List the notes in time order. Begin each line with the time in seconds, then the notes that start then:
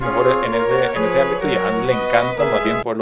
0.00 C#4 F4 G#4 C#5
0.22 C4
0.47 A#3 A#4
0.70 F#4
0.94 F3 G#4 B4
1.40 F#3 F#4 A#4
1.85 B3 B4 D#5
2.35 A#3 G#4 E5
2.59 G#3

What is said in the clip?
mejor en ese, en ese ámbito y a Hans le encanta, más bien por el